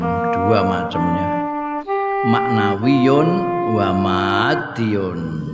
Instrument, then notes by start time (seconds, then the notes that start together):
saxophone
0.00 A#3
0.91 D4
1.84 G4
2.77 F4